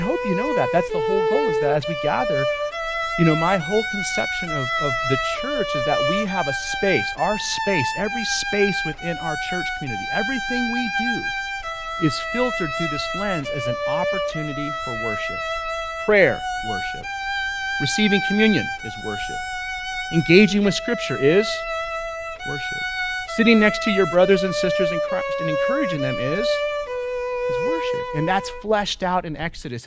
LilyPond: \new Staff \with { instrumentName = "violin" } { \time 4/4 \tempo 4 = 67 b'4 a'4 d''4 e''4 | fis''4 e''4 d''4 g''4 | a''4 g''4 fis''4 g''4~ | g''4 e''2 d''4 |
e''2 fis''4 g''4~ | g''4 fis''2 e''4~ | e''4 fis''4 e''4 d''4 | cis''4 d''4 b'2 | }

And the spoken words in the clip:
hope you know that. That's the whole goal is that as we gather you know my whole conception of, of the church is that we have a space our space every space within our church community everything we do is filtered through this lens as an opportunity for worship. Prayer, worship. Receiving communion is worship. Engaging with Scripture is worship. Sitting next to your brothers and sisters in Christ and encouraging them is, is worship. And that's fleshed out in Exodus.